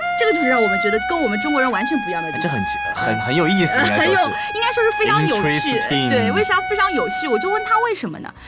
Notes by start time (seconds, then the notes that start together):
0.00 F5
0.97 F#5
1.72 G#5
2.96 F#5
3.92 G#5
5.90 F#5